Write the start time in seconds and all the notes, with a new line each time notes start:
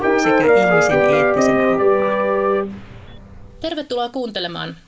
0.00 D#4 G4 A#4 G5
0.23 A4 C5
0.42 A#3 A#4 D5 F5
0.70 G#4
0.90 B3 G4 G5
1.12 F5
1.35 C4 D#5
1.56 C5
1.78 G3 B4 D5